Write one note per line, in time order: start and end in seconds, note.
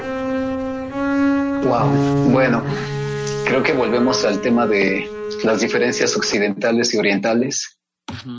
0.00 0.90 C4
0.90 1.78 C#4
1.78 2.68 C#3
2.68 6.31 G#3